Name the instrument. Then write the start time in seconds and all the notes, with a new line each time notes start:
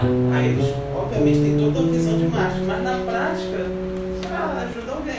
tuba
0.00 B2
0.56 C#3
1.16 D3
1.74 E3
2.35 F#3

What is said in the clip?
Aí eles, obviamente, têm toda a visão de marketing, mas na prática, ah, ajuda alguém.